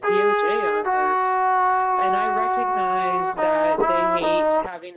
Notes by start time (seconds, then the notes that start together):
0.03 G#4
0.85 F#4
3.36 D#4
3.80 E4
4.22 D#4